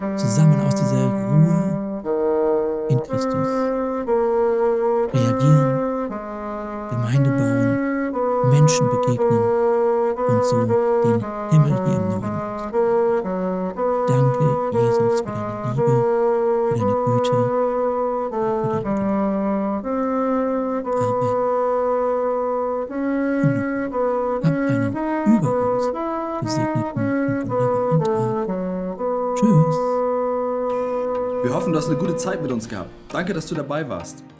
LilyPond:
\new Staff \with { instrumentName = "bassoon" } { \time 4/4 \tempo 4 = 59 g2 dis4 c'4 | ais4 c'4 gis4 cis'4 | b4 ais4 b8 ais8 gis8 fis8 | gis8 ais8 fis8 b4 ais8 gis8 ais8~ |
ais8 b4. a8 g4 c'8~ | c'8 b2 cis'4 b8 | cis'8 dis'8 b8 e'8 dis'8 cis'8 b8 a8 | fis8 b2.~ b8 | }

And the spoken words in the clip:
zusammen aus dieser Ruhe in Christus reagieren, Gemeinde bauen, Menschen begegnen und so den Himmel hier im Norden ausbreiten. Danke, Jesus, für deine Liebe, für deine Güte und für deine Gnade. Amen. Und nochmal, hab einen überaus gesegneten und wunderbaren Tag. Tschüss. Wir hoffen, du hast eine gute Zeit mit uns gehabt. Danke, dass du dabei warst.